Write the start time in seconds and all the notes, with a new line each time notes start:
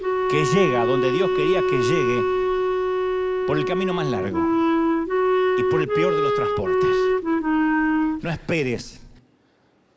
0.00 F#4
4.30 E4
5.06 F#4
5.85 G#4
6.61 F#4
7.21 E4
7.40 D#4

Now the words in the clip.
que llega donde Dios quería que llegue por el camino más largo y por el peor de los transportes. No esperes